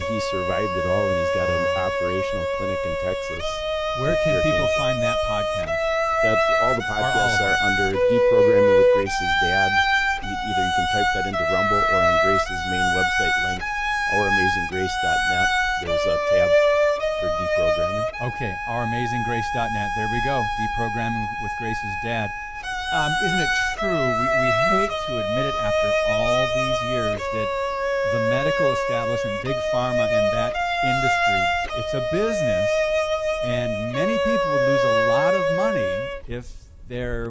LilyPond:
\new Staff \with { instrumentName = "violin" } { \time 4/4 \tempo 4 = 53 cis''2. dis''4~ | dis''4 e''4 fis''4 b'4 | g''4 fis''4 e''4 fis''4 | gis''4 fis''4 d''4 dis''4 |
gis''1 | fis''4 e''4 dis''2 | cis''2 dis''4 f''4 | dis''2 cis''2 | }